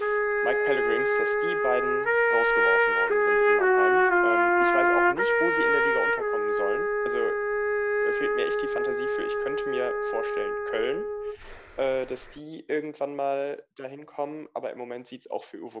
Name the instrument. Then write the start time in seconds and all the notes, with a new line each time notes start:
trumpet
0.00 G#4
2.05 A#4
3.10 G#4
3.61 F#4
4.11 F4
5.17 A#4
6.20 G#4